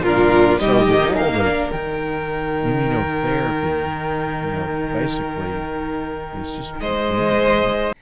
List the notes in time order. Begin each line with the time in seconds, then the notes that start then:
0.00 A#2 F4 A#4
0.07 D4
0.59 G3 D#4 G4 D#5
0.86 D#3
1.13 A#3 A#4 F5
1.44 D4
1.71 D#3 D#4 G5
6.80 G#3 C5 D#5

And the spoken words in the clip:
Um, so the world of immunotherapy, you know, basically is just beginning, isn't it?